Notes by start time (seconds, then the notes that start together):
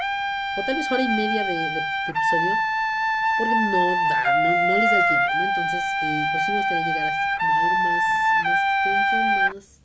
0.00 G5
2.14 A5
4.24 F5
5.27 G5
7.38 A5
8.44 G5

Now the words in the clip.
o tal vez hora y media de episodio, porque no da, no, no les da el tiempo, ¿no? Entonces, eh, por sí me gustaría llegar así como a algo más, más extenso, más,